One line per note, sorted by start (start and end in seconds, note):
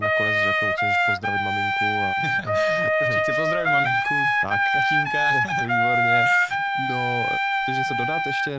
0.01 0.77 D#5
0.77 1.17 F5
1.23 2.44 G5
2.45 3.64 D#5
3.64 3.85 F5
3.85 4.04 G5
4.04 4.45 G#5
4.49 5.05 G5
5.05 5.45 G#5
5.47 5.67 G5
5.68 6.49 F5
6.50 8.52 G5